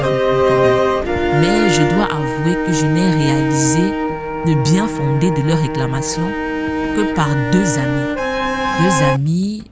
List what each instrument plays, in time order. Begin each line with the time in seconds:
0.00 cello C4, viola G4, flute C5, violin D#5
1.04 cello D4, viola F4, flute A#4, violin F5
2.05 viola D#4, cello D#4, violin G5
4.10 cello D#3
6.14 cello D#4
7.18 cello D4
8.15 cello C4, flute C5, violin G#5